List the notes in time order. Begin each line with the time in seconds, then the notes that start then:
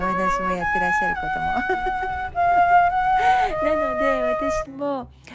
0.00 C#5
0.59 G#5
1.14 F#5
2.34 F5
2.89 F#5
3.48 D#5